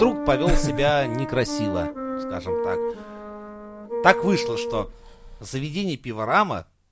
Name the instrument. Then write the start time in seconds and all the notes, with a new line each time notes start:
bassoon
0.00 D4
0.97 D#4
1.45 D4
1.93 C4
2.45 A#3
2.93 G#3
3.88 A#3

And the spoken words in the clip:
друг повел себя некрасиво, скажем так. Так вышло, что заведение пиворама